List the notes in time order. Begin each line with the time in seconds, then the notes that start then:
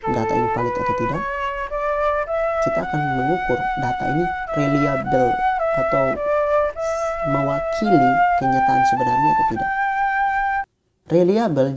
0.03 A4
0.57 B4
1.12 C#5
1.69 D5
2.26 E5
2.81 F#5
4.47 E5
5.03 F#5
5.59 E5
6.15 D5
6.74 E5
7.84 F5
8.41 G5
8.96 A5
9.55 G5